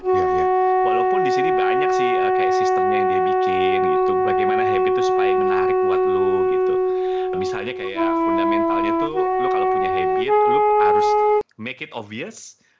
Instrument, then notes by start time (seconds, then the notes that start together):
saxophone
0.00 F#4
7.91 E4
9.10 F#4
10.25 G#4